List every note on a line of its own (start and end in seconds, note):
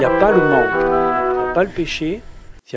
0.00 0.24 E3
0.00 0.27 E4
0.00 0.25 G4
0.00 0.22 C5
0.24 0.68 D#3
0.24 0.71 F#4
0.24 0.90 F#4
0.24 0.47 B4
0.47 0.69 A4
0.70 1.12 E3
0.70 1.59 B3
0.70 1.12 G4
0.90 1.33 E4
1.12 1.56 B2
1.12 1.56 F#4
1.35 1.56 D#4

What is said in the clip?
n'y a pas le manque, il n'y a pas le péché, s'il